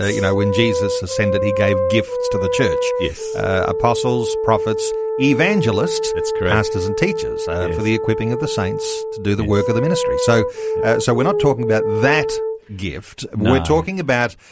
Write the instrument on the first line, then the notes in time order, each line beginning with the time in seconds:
horn
0.00 B4
1.07 C5
2.07 B4
3.17 A4
9.48 B4
10.54 A4
11.08 G#4
11.56 A4